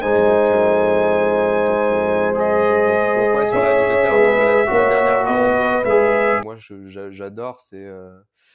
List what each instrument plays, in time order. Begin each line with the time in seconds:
0.00 tuba G#3, trombone D#4, horn C5, trumpet G#5
2.34 trombone G#4, trumpet D#5
3.51 tuba C#4, horn C#5, trumpet E5
4.08 tuba G#3, horn B4
4.66 tuba A#3, trombone F#4, horn C#5
5.25 tuba B3, horn B4, trumpet D#5
5.84 tuba G#3, trombone G#4, trumpet E5